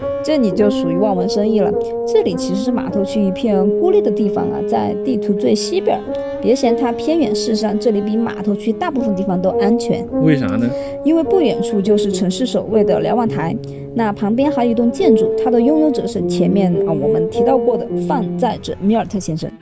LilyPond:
\new Staff \with { instrumentName = "tuba" } { \time 4/4 \tempo 4 = 104 cis'4 c'4 ais8 gis8 ais4 | c'4 cis'4 gis2~ | gis2~ gis8 cis'4 ais8~ | ais8 gis2. cis'8~ |
cis'8 ais4 c'4 cis'4 ais8~ | ais8 gis8 fis4 gis4 cis4~ | cis4 cis'4 a4 ais4 | f4 g8 a8 ais4 f4 | }